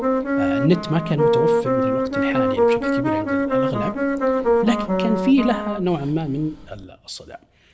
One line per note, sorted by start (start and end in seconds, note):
0.00 0.23 C4
0.23 0.68 C#4
0.68 1.15 G#3
1.17 1.63 A#3
1.63 2.09 C4
2.10 2.32 C#4
2.32 2.56 C4
2.56 2.79 A#3
2.80 3.03 C#4
3.03 3.25 D#4
3.25 3.48 C#4
3.48 3.72 C4
3.73 3.94 G#3
3.94 4.17 C#4
4.20 4.43 C4
4.44 4.64 A#3
4.64 4.87 G#3
4.87 5.33 F#3
5.36 5.83 G#3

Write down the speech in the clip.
آه، النت ما كان متوفر مثل الوقت الحالي يعني بشكل كبير عند الأغلب. لكن كان فيه لها نوعا ما من الصدى